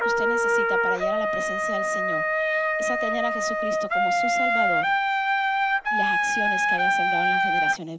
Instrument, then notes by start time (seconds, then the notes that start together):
trumpet
0.00 A#4
0.99 D#5
3.90 F5
4.83 G5
5.84 G#5
6.78 G5